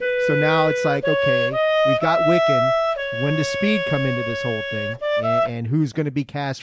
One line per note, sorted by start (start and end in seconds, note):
0.00 1.00 B4
1.02 1.51 C#5
1.51 2.00 D#5
2.00 2.96 E5
2.96 4.96 C#5
5.00 5.22 D5
5.22 5.47 E5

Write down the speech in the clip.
So now it's like okay, we've got Wiccan. When does Speed come into this whole thing, and, and who's going to be cast